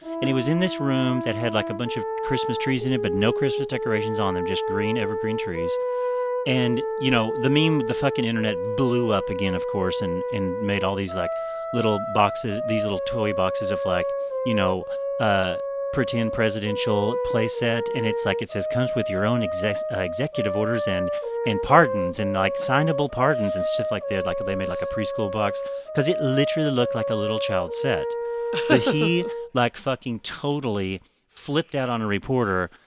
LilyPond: \new Staff \with { instrumentName = "horn" } { \time 4/4 \tempo 4 = 65 e'2 a'4 gis'4 | a'2 b'4 a'4~ | a'4 b'2. | e''4. dis''8 cis''4. c''8 |
cis''2 b'4 ais'4 | dis''2 d''4 ais'8 c''8 | cis''4 dis''4 cis''2 | dis''4 cis''4 ais'2 | }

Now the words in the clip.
And it was in this room that had like a bunch of Christmas trees in it, but no Christmas decorations on them, just green evergreen trees. And you know, the meme, the fucking internet blew up again, of course, and and made all these like little boxes, these little toy boxes of like, you know, uh, pretend presidential playset, and it's like it says comes with your own exec- uh, executive orders and and pardons and like signable pardons and stuff like that. Like they made like a preschool box because it literally looked like a little child set. But he like fucking totally flipped out on a reporter